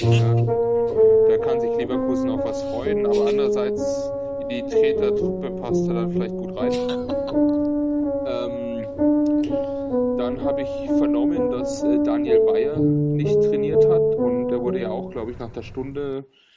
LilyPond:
\new Staff \with { instrumentName = "tuba" } { \time 4/4 \tempo 4 = 127 ais,4 ais4 a4 ais4 | c'4 cis'4 gis2 | cis'2 a8 gis8 fis4 | f4 fis4 b4 cis'8 d'8~ |
d'4 cis'2 d'4 | cis'4 b4 cis'4 d'4 | b8 cis'8 d'4 a4 d4 | gis4 a4 b4 fis4 | }